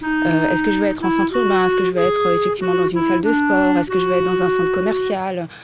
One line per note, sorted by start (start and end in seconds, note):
0.01 0.98 D#4
0.99 1.30 E4
1.30 1.93 F#4
1.93 2.57 G#4
2.58 2.90 F#4
2.91 3.22 E4
3.22 3.86 D4
3.86 5.15 F#4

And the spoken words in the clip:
Euh, est-ce que je vais être en centre urbain? Est-ce que je vais être euh, effectivement dans une salle de sport? Est-ce que je vais être dans un centre commercial?